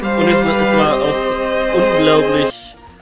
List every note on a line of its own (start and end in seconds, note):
0.00 0.84 G3
0.00 1.67 G4
0.00 0.45 C5
0.00 0.86 F5
0.47 0.87 B4
0.85 2.50 C4
0.85 2.50 C5
0.85 2.50 D#5
1.68 2.50 G#4